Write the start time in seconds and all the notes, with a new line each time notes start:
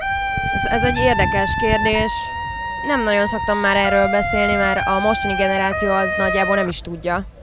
0.00 G5
0.95 A5
1.93 A#5
3.83 F5
4.76 G5
5.71 D#5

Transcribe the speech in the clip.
ez, ez egy érdekes kérdés. Nem nagyon szoktam már erről beszélni, mert a mostani generáció az nagyjából nem is tudja